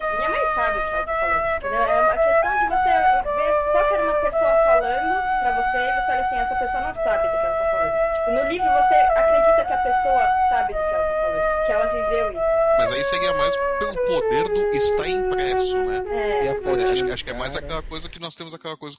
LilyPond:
\new Staff \with { instrumentName = "flute" } { \time 4/4 \tempo 4 = 112 dis''2 e''4 cis''8 dis''8 | e''8 gis''8 fis''4 d''2 | e''4 fis''2.~ | fis''4 e''2. |
fis''4 e''4 fis''2 | dis''2. e''4 | cis''2 b'8 a'8 gis'4 | fis'2 gis'4 fis'4 | }